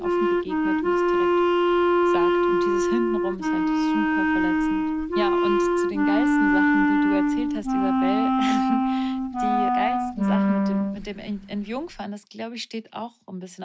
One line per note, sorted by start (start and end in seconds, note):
0.00 0.42 F4
0.46 0.81 D#4
0.81 3.35 F4
3.39 5.08 D#4
5.09 5.92 F4
5.92 7.61 D4
7.61 9.30 C4
9.30 10.13 B3
10.13 10.97 G3